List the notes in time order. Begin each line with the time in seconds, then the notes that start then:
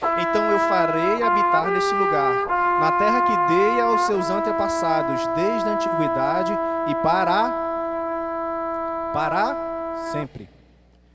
0.03 E4
1.21 F4
1.64 G4
2.48 F4
4.13 E4